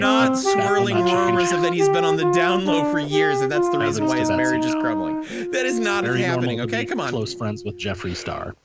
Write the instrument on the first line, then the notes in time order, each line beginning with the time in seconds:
saxophone
0.01 C4
0.43 G4
0.89 F4
1.76 G4
2.17 F4
2.62 D4
3.09 G4
3.50 F4
3.94 D#4
5.25 F4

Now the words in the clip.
not That- that swirling not rumors of that he's been on the down low for years, and that's the reason Heavens why his marriage is crumbling. That is not happening, okay? Come on. Close friends with Jeffree Star.